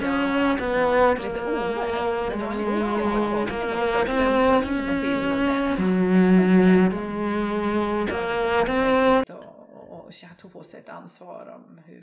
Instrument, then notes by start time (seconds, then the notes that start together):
cello
0.00 C#4
0.59 B3
1.16 A#3
2.31 G#3
3.49 A#3
4.06 C4
4.63 C#4
5.77 F#3
6.91 G#3
8.10 A#3
8.66 C4